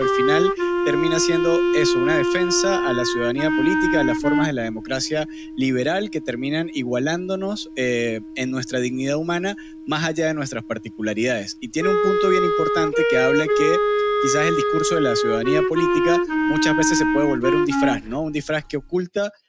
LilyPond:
\new Staff \with { instrumentName = "clarinet" } { \time 4/4 \tempo 4 = 107 g'4 f'2.~ | f'2 dis'4. d'8 | dis'1~ | dis'1~ |
dis'1~ | dis'4 gis'2 ais'4 | gis'2.~ gis'8 fis'8 | f'4 dis'2 f'8 cis'8 | }